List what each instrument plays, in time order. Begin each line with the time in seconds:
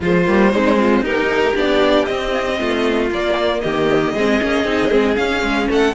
0.00 cello F3, viola G#3, violin F4 C5
0.26 cello G3, viola A#3
0.52 cello G#3, viola C4, violin D#4
0.78 violin F4
1.01 cello D#4, viola D#4, violin G4 A#4
1.55 cello B3, viola D4, violin D5
2.05 viola C4, cello C4, violin D#5
2.58 cello A3, violin F4
3.10 cello A#3, viola A#3, violin D5
3.61 cello D#3, violin G4 D#5
4.14 cello G#3, viola C4, violin G#4
4.41 cello A#3, viola C#4
4.64 cello C4, viola D#4
4.90 cello G#3, viola C4
5.15 viola C#4, cello C#4, violin F5
5.42 cello G#3
5.69 cello A3, violin A4 F#5